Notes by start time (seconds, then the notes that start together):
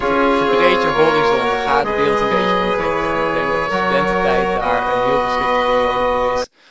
0.00 C#4 F4 G#4 C#5
0.47 C4
0.92 A#3 A#4
1.38 F#4
1.82 G#3 G#4 B4 D#5
2.29 F#3
2.76 E3 C#5
3.68 F#3 F#4 A#4
4.60 B3 B4 D#5